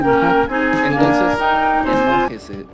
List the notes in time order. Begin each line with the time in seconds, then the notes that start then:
0.00 A#3 C#4 A#4 G5
0.46 C4 D#4 G#4 G#5
0.90 A#3 D4
0.96 A#4
1.37 D#4 G5
1.84 C4 C5 G#5
2.08 F4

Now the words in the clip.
enojar. Entonces, enójese,